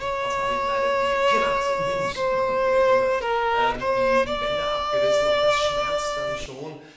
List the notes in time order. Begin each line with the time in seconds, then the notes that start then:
0.00 C#5
2.15 C5
3.20 A#4
3.80 C5
4.26 D5